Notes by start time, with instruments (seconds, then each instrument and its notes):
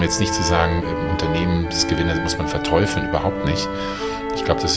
0.00 bassoon A3, viola E4, flute A4, oboe C5
0.79 bassoon B3, viola D4, flute G#4, oboe B4
1.59 bassoon C#4, viola E4, flute A4, oboe G5
2.39 bassoon D4, viola D4, oboe F#5
3.17 bassoon G3, flute B4, oboe E5
3.97 bassoon A3, viola C#4, flute A4
4.35 flute G4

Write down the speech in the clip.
jetzt nicht zu sagen, Unternehmensgewinne muss man verteufeln, überhaupt nicht. Ich glaube, das